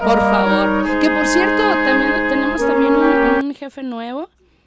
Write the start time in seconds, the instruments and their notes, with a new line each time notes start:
0.00 bassoon G3, clarinet A#3, oboe A#4, flute D#5
0.44 clarinet D#4, flute C#5
0.84 bassoon G#3, oboe G#4, flute C5
2.56 bassoon A#3, clarinet C#4, flute C#5
3.00 oboe G4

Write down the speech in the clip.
Por favor. Que por cierto, también tenemos también un, un jefe nuevo